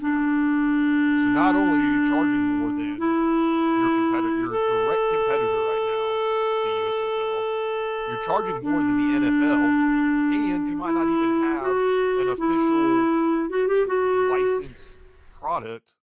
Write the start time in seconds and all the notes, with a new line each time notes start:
0.00 D4
2.98 E4
4.49 A4
8.62 D4
10.83 E4
11.60 F#4
12.37 E4
13.49 F#4
13.67 G4
13.86 F#4